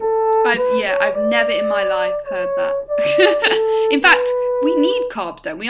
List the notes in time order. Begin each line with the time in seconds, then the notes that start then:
0.00 A4
0.55 B4
0.86 C#5
1.14 D5
2.25 C#5
2.88 D5
3.43 A4
4.01 B4